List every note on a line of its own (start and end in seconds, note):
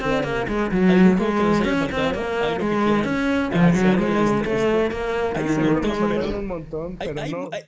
0.00 0.23 C4
0.23 0.46 A#3
0.47 0.70 G#3
0.71 1.18 F#3
1.18 1.64 G#3
1.64 1.88 C#4
1.91 2.14 C4
2.14 2.60 A#3
2.60 3.04 G#3
3.04 3.50 C#4
3.53 3.74 F3
3.74 3.97 F#3
3.97 4.44 G#3
4.44 4.91 A3
4.91 5.36 A#3
5.36 5.82 D#3
5.82 6.29 G#3